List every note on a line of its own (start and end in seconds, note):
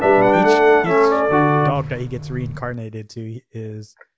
0.00 0.44 G3
0.00 0.86 D4
0.00 0.43 B4
0.00 0.22 E5
0.22 0.32 F#5
0.32 0.43 G5
0.43 1.29 A3
0.43 1.71 A4
0.43 0.85 F#5
0.85 1.29 C#4
0.85 1.06 E5
1.10 1.75 D5
1.29 1.72 D3
1.29 1.74 F#4